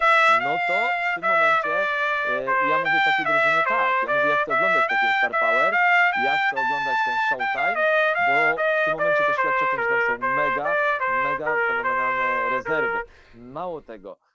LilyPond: \new Staff \with { instrumentName = "trumpet" } { \time 4/4 \tempo 4 = 147 e''4 f''2 e''4 | d''2 c''4 g''4 | e''4 c''4 d''4 e''4 | g''4 e''4 f''4 g''4 |
a''2 g''8 f''8 dis''4 | f''4 dis''4 d''4 c''4 | ais'4 c''4 d''4 c''4 | ais'4 c''2 ais'4 | }